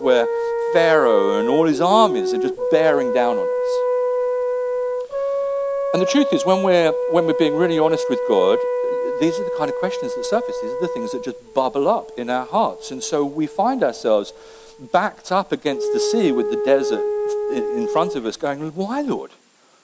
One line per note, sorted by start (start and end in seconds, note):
0.00 1.69 A#4
1.71 2.55 F#4
2.57 5.09 B4
5.09 6.78 C#5
6.80 11.44 B4
11.44 15.66 A4
15.66 18.19 G#4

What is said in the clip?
where Pharaoh and all his armies are just bearing down on us? And the truth is, when we're, when we're being really honest with God, these are the kind of questions that surface. These are the things that just bubble up in our hearts. And so we find ourselves backed up against the sea with the desert in front of us, going, Why, Lord?